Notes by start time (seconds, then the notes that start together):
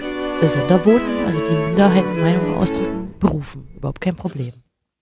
0.00 B3 D4 F#4 D5
0.83 G#3 B3 E4 E5
1.07 D5
1.30 A3 C#5
1.71 D3 F#4 B4
2.14 E3 G#3 E4
2.39 D4
2.57 E3 C#4 A4
2.63 A2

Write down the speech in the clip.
Sondervoten, also die Minderheitenmeinungen ausdrücken, berufen. Überhaupt kein Problem.